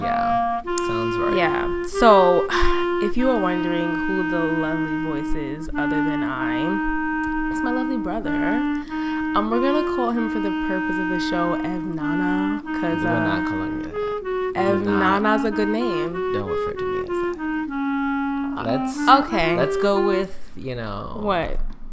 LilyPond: \new Staff \with { instrumentName = "clarinet" } { \time 4/4 \tempo 4 = 95 ais4 f'2 g'4 | f'4 dis'2.~ | dis'4 d'4 dis'2~ | dis'4 d'4 dis'4 f'4 |
dis'2. d'4 | dis'2 gis'8 fis'8 f'8 dis'8 | cis'8 dis'8 f'8 fis'8 gis'8 fis'8 f'8 dis'8 | cis'4. c'8 d'8 e'16 f'16 g'8 f'8 | }